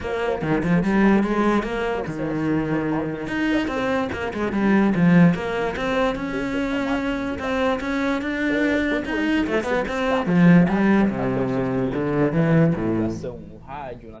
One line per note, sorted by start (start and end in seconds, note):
0.00 0.41 A#3
0.41 0.62 D#3
0.63 0.83 F3
0.83 1.23 G3
1.23 1.62 G#3
1.62 2.03 A#3
2.07 3.27 D#3
3.27 3.67 D#4
3.67 4.09 C4
4.12 4.33 A#3
4.33 4.52 G#3
4.52 4.93 G3
4.95 5.34 F3
5.34 5.75 A#3
5.76 6.15 C4
6.15 7.38 C#4
7.38 7.79 C4
7.80 8.21 C#4
8.21 9.03 D4
9.05 9.46 D#4
9.47 9.63 A3
9.63 9.84 B3
9.88 10.26 C4
10.26 10.67 F3
10.68 11.09 G3
11.09 11.92 C3
11.94 12.32 D3
12.32 12.73 E3
12.75 13.16 A2